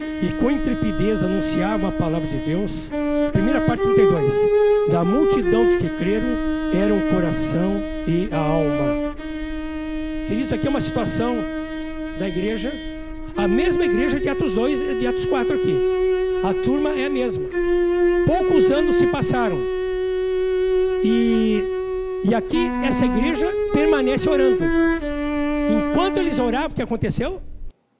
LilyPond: \new Staff \with { instrumentName = "viola" } { \time 4/4 \tempo 4 = 72 dis'2.~ dis'8 d'8 | dis'8 g'8 gis'4 g'8 f'8 dis'4~ | dis'2 d'4 dis'4~ | dis'1 |
f'4 fis'2.~ | fis'4 f'4 fis'8 f'8 fis'4~ | fis'2. b4 | gis'4 fis'8 e'8 d'2 | }